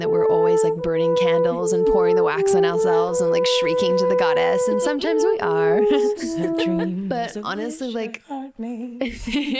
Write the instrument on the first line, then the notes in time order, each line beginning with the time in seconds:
horn
0.00 A4
0.78 B4
1.58 A4
2.33 G4
2.71 A4
3.07 B4
5.03 A4
5.39 G#4
6.17 E4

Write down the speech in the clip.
that we're always like burning candles and pouring the wax on ourselves and like shrieking to the goddess and sometimes we are. But honestly like